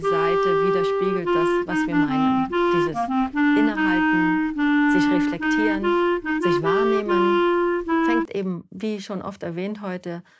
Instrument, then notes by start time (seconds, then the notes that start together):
clarinet
0.02 G4
1.23 F4
1.67 D#4
1.89 D4
2.07 C4
2.49 F4
2.92 A#3
3.07 C4
3.33 D4
3.72 D#4
4.54 D4
5.38 D#4
5.80 F4
6.22 D#4
6.40 F4
6.62 G4
7.05 F4
7.84 E4